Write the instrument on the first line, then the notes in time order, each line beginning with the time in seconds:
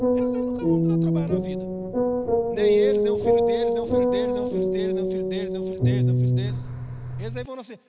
tuba
0.00 B3
0.61 E3
1.29 F#3
1.93 B3
2.27 A#3
2.55 G#3
3.24 A#3
3.89 B3
4.51 F#3
5.81 B2